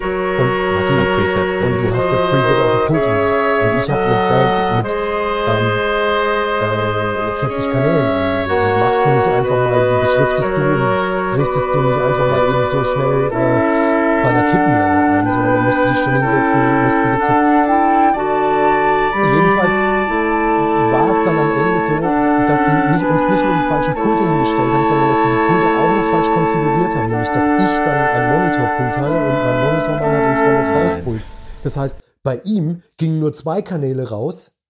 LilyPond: <<
  \new Staff \with { instrumentName = "flute" } { \time 4/4 \tempo 4 = 62 cis''2 dis''4 e''4 | fis''4 dis''2. | e''8. fis''4 dis''4 cis''4 d''16~ | d''4.~ d''16 e''4 fis''4 g''16~ |
g''4.~ g''16 fis''8 g''8 a''4 b''16~ | b''16 a''2~ a''8 fis''4 gis''16~ | gis''8. a''2.~ a''16 | fis''2 e''2 | }
  \new Staff \with { instrumentName = "oboe" } { \time 4/4 ais'2 c''4 cis''4 | dis''4 c''2~ c''8. cis''16~ | cis''4.~ cis''16 b'4 ais'4 b'16~ | b'4.~ b'16 a'2 b'16~ |
b'8. a'2 d''4~ d''16~ | d''4.~ d''16 cis''4 a'4 b'16~ | b'8. cis''2.~ cis''16 | a'2 b'4 a'4 | }
  \new Staff \with { instrumentName = "clarinet" } { \time 4/4 fis'2. gis'4 | a'4 gis'2.~ | gis'8. fis'2.~ fis'16~ | fis'4.~ fis'16 e'4 d'4~ d'16~ |
d'8. e'4 d'8 e'8 fis'4 g'16~ | g'16 fis'8 e'2 d'4~ d'16~ | d'8. e'2.~ e'16 | d'2. cis'4 | }
  \new Staff \with { instrumentName = "bassoon" } { \time 4/4 fis2 f8 dis8 cis4 | fis4 gis2~ gis8. cis'16~ | cis'8. ais4 b4 fis4 b16~ | b4.~ b16 cis'4 d'4 b16~ |
b8. cis'4 d'4 d4 g16~ | g8. a2 d'8 cis'8 b16~ | b8. a2.~ a16 | d'2 gis4 a4 | }
>>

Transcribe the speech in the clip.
und, Dann hast die, du dann Presets. so und du hast das Preset auf dem Pult liegen. Und ich habe eine Band mit ähm, äh, 40 Kanälen anliegen. Die machst du nicht einfach mal, die beschriftest du und richtest du nicht einfach mal Ja. eben so schnell äh, bei einer Kippenlänge ein, sondern da musst du dich schon hinsetzen und musst ein bisschen. Jedenfalls war es dann am Ende so, dass sie nicht, uns nicht nur die falschen Pulte hingestellt haben, sondern dass sie die Pulte auch noch falsch konfiguriert haben. Nämlich, dass ich dann ein Monitorpult hatte und mein Monitormann hat ein Front-of-House-Pult. Das heißt, bei ihm gingen nur zwei Kanäle raus.